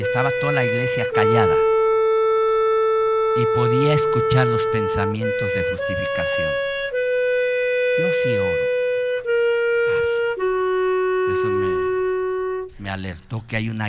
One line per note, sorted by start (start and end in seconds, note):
0.00 1.12 B4
1.12 5.16 A4
5.20 5.77 B4
5.77 6.92 C#5
6.92 9.23 B4
9.24 10.37 A#4
10.37 12.68 F#4